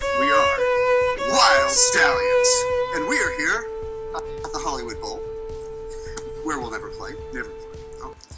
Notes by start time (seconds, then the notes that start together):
0.01 C#5
0.57 B4
1.18 C#5
1.76 B4
3.50 A4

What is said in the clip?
we are Wild Stallions. And we are here at the Hollywood Bowl, where we'll never play, never play. No.